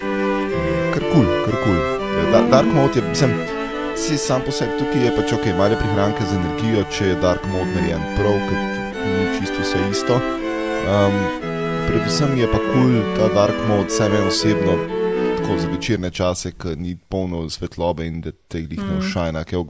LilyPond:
<<
  \new Staff \with { instrumentName = "violin" } { \time 4/4 \tempo 4 = 121 b'4 c''4 d''4 e''4 | d''4 e''2.~ | e''4 fis''2.~ | fis''2. a''4 |
g''2 fis''4 g''4 | e''4 fis''2 e''4~ | e''4 cis''4 d''2 | cis''4 b'4 a'2 | }
  \new Staff \with { instrumentName = "violin" } { \time 4/4 g'2 a'8 b'8 c''4 | b'8. a'16 b'4 gis'4 a'4~ | a'1~ | a'1 |
b'2 a'4 g'4~ | g'4 c''4 b'4 gis'4~ | gis'4 e'4 fis'4 e'4~ | e'2~ e'8 dis'8 e'4 | }
  \new Staff \with { instrumentName = "viola" } { \time 4/4 d'4 e'4 f'4 g'4~ | g'8 f'8 e'4 b4 cis'8 d'8 | e'8 cis'8 d'2.~ | d'1~ |
d'2 c'4 d'4 | e'2 dis'4 b4~ | b4 a2 b4 | a4 gis4 a8 b8 cis'4 | }
  \new Staff \with { instrumentName = "cello" } { \time 4/4 g4 e4 d4 c4 | g4 gis4 e4 a8 b8 | cis'8 a8 d'2 d4~ | d2 d'4 fis4 |
g2 a4 b4 | c'4 a4 b4 e4~ | e4 a8 g8 fis4 gis4 | a4 e4 fis4 e4 | }
>>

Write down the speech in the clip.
Kar kul, cool, kar kul. Cool. Ja, da, Mm. Dark mode je, mislim, se sam po sebi tukaj je pač ok, malo prihranka z energijo, če je dark mode narejen prav, ker ni čisto vse isto. Um, predvsem je pa kul cool ta dark mode, vsaj meni osebno, tako za večerne čase, ki ni polno svetlobe in da te jih ne ušajna, ki